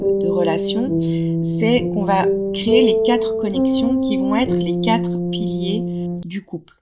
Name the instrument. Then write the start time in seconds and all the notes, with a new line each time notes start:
tuba
0.00 G3
0.86 E3
1.77 F3
2.21 G3
2.66 A3
3.53 C4
4.46 F3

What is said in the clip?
de relation, c'est qu'on va créer les quatre connexions qui vont être les quatre piliers du couple.